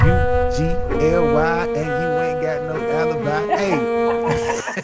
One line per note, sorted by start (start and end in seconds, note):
0.00 0.90 B3
0.93 1.82 A#3
1.82 2.74 B3
2.77 3.21 A#3
3.21 3.67 G#3
3.67 4.59 A#3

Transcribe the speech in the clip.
You G L Y and you ain't got no alibi. hey,